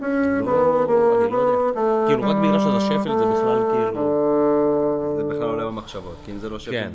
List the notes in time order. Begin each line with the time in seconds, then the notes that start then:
0.00 C#4
0.45 B3
0.87 A#3
1.29 B3
1.74 A3
2.20 G3
3.06 A3
3.93 D3